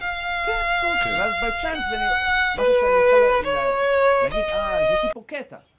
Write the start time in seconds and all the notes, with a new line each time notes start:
0.00 F5
1.74 F#5
2.57 B4
3.44 C#5
4.31 D#5